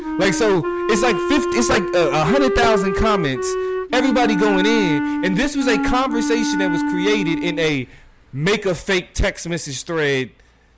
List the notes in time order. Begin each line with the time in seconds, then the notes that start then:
0.00 D#4
0.60 F4
2.23 G4
3.31 F#4
3.89 D4
5.53 C#4
6.04 D4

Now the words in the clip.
like, so it's like fifty. It's like a, a hundred thousand comments. Everybody going in, and this was a conversation that was created in a make a fake text message thread